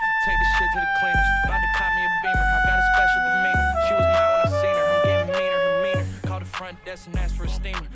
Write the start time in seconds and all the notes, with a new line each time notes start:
0.00 A5
0.74 G5
1.50 A5
2.24 F#5
3.74 E5
4.50 D5
5.27 C#5